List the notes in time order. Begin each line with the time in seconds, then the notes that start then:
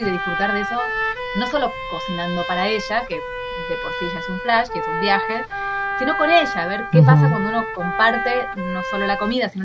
0.00 G4
0.77 A4
1.15 B4
1.54 C5
3.11 B4
4.69 A4
5.49 G4
7.01 A4
7.78 G4
8.56 C5